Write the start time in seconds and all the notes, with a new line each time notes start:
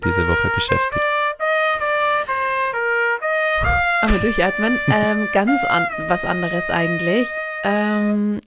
0.02 A#4
0.68 C5
0.91 D5
1.39 D#5
1.79 D5
2.27 C5
2.73 A#4
3.21 D#5
3.64 F5
4.07 D5
5.46 F5
5.90 D#5